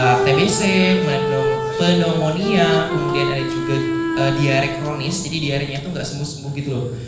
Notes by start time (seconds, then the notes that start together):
0.00 G4
0.48 A4
2.42 G4
2.88 F4
3.36 E4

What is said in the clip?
TBC, pneumo- pneumonia, kemudian ada juga eh, diare kronis, jadi diarenya tuh nggak sembuh-sembuh gitu loh.